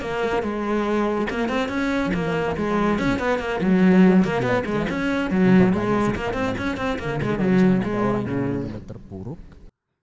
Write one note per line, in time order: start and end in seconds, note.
0.00 0.42 A#3
0.42 1.27 G#3
1.29 1.48 A#3
1.48 1.68 C4
1.68 2.10 C#4
2.14 2.56 A#3
2.56 2.98 G#3
2.98 3.19 C#4
3.19 3.39 B3
3.39 3.60 A#3
3.61 4.24 F#3
4.24 4.42 A#3
4.42 4.63 B3
4.65 4.86 G#3
4.89 5.30 C#4
5.30 5.72 F#3
5.73 6.15 G#3
6.15 6.33 A#3
6.33 6.54 C4
6.57 6.77 C#4
6.77 6.98 C4
6.99 7.20 A#3
7.22 7.39 G#3
7.39 7.81 F#3
7.83 8.25 G#3
8.25 8.68 C#3